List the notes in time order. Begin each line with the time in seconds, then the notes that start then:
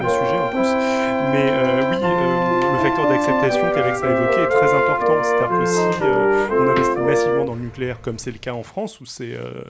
0.00 A#3 F4 C#5 G5
0.52 C4 E4 C5
2.01 F3 F4 A5
2.50 F4
2.77 E4
3.00 D4 D5
3.25 C4
3.48 B3 G4 G5
3.74 F5
4.01 C4 C5 E5
4.26 A#3
4.49 A3 F4 F5
4.99 A#3 A#4 D5
5.48 F3 A4 C5
5.75 D#4
5.98 G3 D4 G4 A#4
6.48 A3 C4 F4 C5
6.95 A#3 D5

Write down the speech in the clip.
le sujet en plus. Mais euh, oui, euh, le facteur d'acceptation qu'Alex a évoqué est très important. C'est-à-dire que si euh, on investit massivement dans le nucléaire, comme c'est le cas en France, où c'est